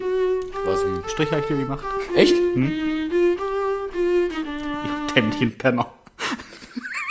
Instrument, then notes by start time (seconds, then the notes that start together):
viola
0.00 F#4
0.52 G4
1.03 A4
1.81 G4
2.09 F4
2.61 D#4
3.10 F4
3.37 G4
3.93 F4
4.30 D#4
4.44 D4